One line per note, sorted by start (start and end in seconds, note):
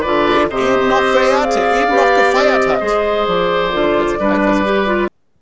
0.00 0.49 D3
0.00 0.50 F4
0.00 0.46 B4
0.00 0.48 D5
0.49 0.95 C3
0.49 1.44 G4
0.49 1.39 C5
0.49 1.41 D#5
0.95 1.88 C4
1.39 1.90 G#4
1.39 2.77 D5
1.39 2.33 F5
1.89 2.35 B3
1.89 2.79 G4
2.33 2.81 C4
2.33 3.25 D#5
2.79 3.27 G#3
2.79 3.72 G#4
2.79 4.18 C5
3.27 3.73 F3
3.27 5.08 D5
3.72 4.19 D3
3.72 4.18 F4
4.19 5.08 G3
4.19 4.64 D4
4.19 5.08 B4
4.64 4.86 G4
4.86 5.08 F4